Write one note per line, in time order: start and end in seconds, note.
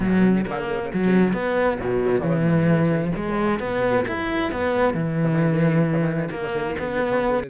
0.00 0.45 F#3
0.47 0.92 A#3
0.93 1.33 F#3
1.33 1.78 B3
1.80 2.21 B2
2.21 3.11 E3
3.15 3.59 G#3
3.59 4.04 B3
4.07 4.51 E4
4.51 4.94 B3
4.94 6.29 E3
6.30 6.75 A#3
6.79 7.44 B3